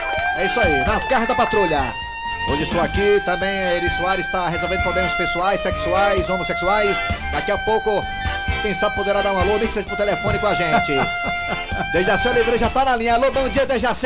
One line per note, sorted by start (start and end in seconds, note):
0.00 0.90 G5
0.91 1.81 A5
1.81 2.71 A#5
2.73 4.51 G5
4.51 5.41 F5
5.43 6.26 D#5
6.26 7.16 F5
7.19 9.87 G5
9.87 11.66 F5
11.67 12.57 G5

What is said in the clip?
É isso aí, nas garras da patrulha. Hoje estou aqui, também Eri Soares está resolvendo problemas pessoais, sexuais, homossexuais. Daqui a pouco, quem sabe poderá dar um alô, nem que seja por telefone com a gente. Dejaci Oliveira já tá na linha. Alô, bom dia, Dejaci.